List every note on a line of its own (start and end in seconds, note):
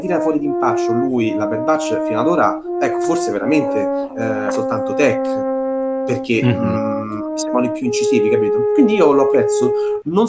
0.00 0.37 D#4
0.37 1.11 F4
1.15 2.63 D#4
2.63 3.34 F4
3.34 4.08 C#4
4.08 6.30 C4
6.32 7.06 C#4
7.08 7.82 D#4
7.82 10.02 G#4